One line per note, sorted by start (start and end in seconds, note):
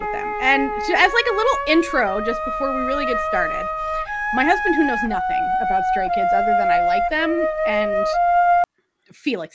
0.00 1.00 G#4
1.00 2.02 C#5
2.04 4.05 D#5
4.05 5.07 G#5
5.07 6.07 F#5
6.07 7.09 F5
7.15 8.13 D#5
8.13 8.64 F5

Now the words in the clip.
with them. And to, as like a little intro, just before we really get started, my husband, who knows nothing about Stray Kids other than I like them, and Felix,